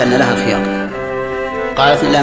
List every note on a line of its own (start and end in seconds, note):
0.00 0.88 G3
0.00 0.89 D4
0.00 0.88 B4
0.00 0.86 G5
0.88 1.31 C3
0.88 1.75 C4
0.88 1.51 G4
0.88 2.18 E5
1.34 1.55 C4
1.51 1.76 B3
1.51 1.72 A4
1.75 1.98 A3
1.75 2.18 B3
1.75 2.18 B4
1.98 2.18 G#3